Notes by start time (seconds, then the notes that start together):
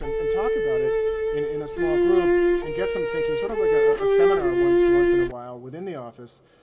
0.02 A4
1.76 F4
2.61 A#4
3.52 A4
3.98 G4
4.40 F4